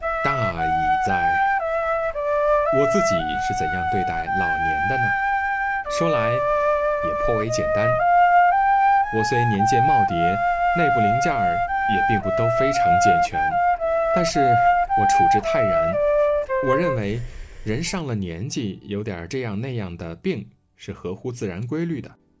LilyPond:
\new Staff \with { instrumentName = "flute" } { \time 4/4 \tempo 4 = 113 e''4 fis''4 g''4 e''4 | d''4 e''4 fis''2 | g''2. d''4~ | d''2 dis''4 f''4 |
g''4 gis''4 g''4 f''4~ | f''2 g''4 e''4 | f''4 g''8 f''8 e''4 f''4 | g''4 e''4 d''4 c''4 | }